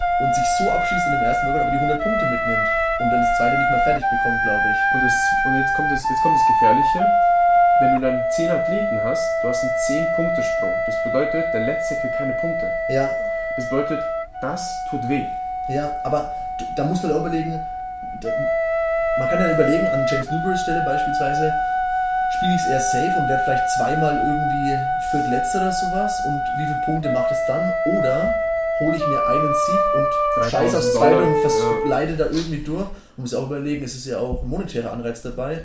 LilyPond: \new Staff \with { instrumentName = "flute" } { \time 4/4 \tempo 4 = 60 f''2 e''4 f''4 | g''2 a''4 f''4 | e''1~ | e''2~ e''16 fis''4.~ fis''16~ |
fis''2~ fis''16 e''4.~ e''16~ | e''16 fis''2.~ fis''8.~ | fis''2. e''4~ | e''4 d''4. cis''16 b'16 a'4 | }